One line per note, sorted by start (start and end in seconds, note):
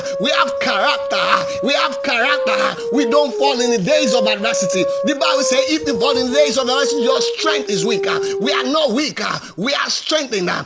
0.00 2.18 C#5
2.18 2.73 C5
2.74 3.28 A#4
3.28 3.53 G#4
3.53 3.80 A#4
3.84 4.37 C5
4.37 5.18 C#5
5.18 5.72 C5
5.77 6.28 A#4
6.28 6.55 A4
6.58 7.38 A#4
7.38 7.63 G#4
7.63 8.72 G4